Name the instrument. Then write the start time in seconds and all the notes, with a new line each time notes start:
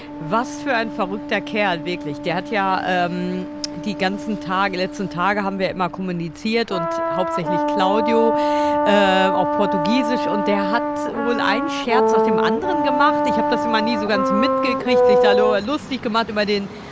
trombone
0.00 D4
6.70 E4
7.43 D4
11.15 C#4
11.87 A3
12.61 D4
14.10 C4
14.83 B3